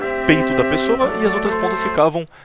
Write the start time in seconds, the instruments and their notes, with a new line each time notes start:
0.00 cello C4, double bass C4, trumpet G4 E5
0.99 double bass F#3, cello A3, trumpet A4 D5
1.50 trumpet C5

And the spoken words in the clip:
peito da pessoa e as outras pontas ficavam